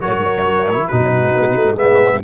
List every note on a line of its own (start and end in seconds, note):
0.00 0.88 F#3
0.00 0.66 F#4
0.00 0.87 A#4
0.00 0.87 C#5
0.70 0.91 E4
0.87 1.34 B2
0.87 1.76 D#4
0.87 1.75 F#4
0.87 1.75 B4
1.34 1.55 B3
1.55 1.76 A3
1.75 2.20 G#3
1.75 2.20 B3
1.75 2.19 G#4
1.75 2.20 E5